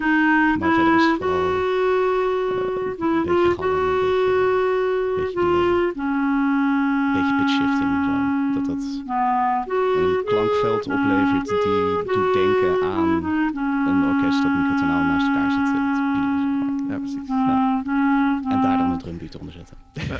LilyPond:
\new Staff \with { instrumentName = "clarinet" } { \time 4/4 \tempo 4 = 101 dis'4 e'4 fis'2~ | fis'4 e'8 f'8 fis'2~ | fis'4 f'4 cis'2~ | cis'2.~ cis'16 b8.~ |
b16 fis'4 gis'4 cis'4 gis'8.~ | gis'16 fis'4. e'8 dis'8 cis'4~ cis'16~ | cis'1~ | cis'4 c'4 cis'4 c'4 | }